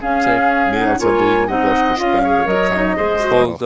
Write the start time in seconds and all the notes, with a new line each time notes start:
0.00 C#4 G#4 F5
0.73 D#4 F#5
0.98 A#3 F4 C#5 G#5
1.47 C4 D#4 D#5 F#5
1.96 C#4 F4 F5
2.23 G#4 C#5
2.45 F#3 A#4 D#5
2.74 D#4
2.96 G#3 G#4 C5
3.19 F#4